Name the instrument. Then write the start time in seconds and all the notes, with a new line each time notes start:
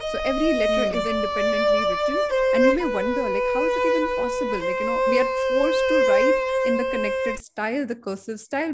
violin
0.00 D#5
0.93 D5
2.30 C5
2.79 B4
4.60 C5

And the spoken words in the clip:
So every letter mm. is independently written. And you may wonder, like, how is it even possible? Like, you know, we are forced to write in the connected style, the cursive style,